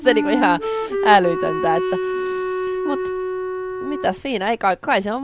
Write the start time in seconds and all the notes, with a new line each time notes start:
0.00 D4
0.58 A4
0.89 G4
1.20 F#4